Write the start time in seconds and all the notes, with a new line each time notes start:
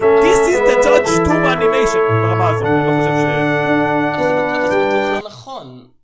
0.00 A3 C#4 A4 E5
0.51 G#3 B3 B4
1.03 E3 E4 A4
1.28 G#4 D5
1.57 A3 A4 C#5
2.08 A2
2.61 D3 D4 F#5
3.64 D4
4.17 B3 B4
4.70 G3 G5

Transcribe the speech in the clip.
This is the judge doom animation, ברמה הזאת, אני לא חושב ש... אבל זה, אבל זה בטוח לא נכון.